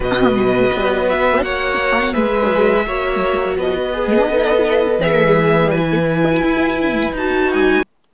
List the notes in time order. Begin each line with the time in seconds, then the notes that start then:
0.00 B2 F#4 B4 D#5
0.72 B3
1.09 E5
1.42 A#3 C#5 F#5
2.13 G#3 G#4 B4 E5
2.86 A#3 F#4 C#5
3.57 B3 B4 D#5
3.93 G#4
4.29 A4
4.98 E3 G#4 E5
5.70 E4 G#5
6.42 E4
7.12 D#4 F#4 A5
7.53 G#5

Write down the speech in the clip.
And people are like, what's the science of this? And people are like, we don't have the answer. They're like, it's 2020. So, oh.